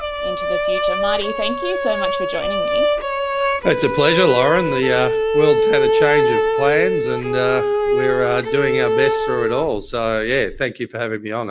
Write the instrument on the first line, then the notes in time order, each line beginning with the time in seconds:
violin
0.00 D5
1.22 C#5
2.40 D5
3.01 C#5
3.62 B4
4.82 A4
7.23 G#4
8.44 A4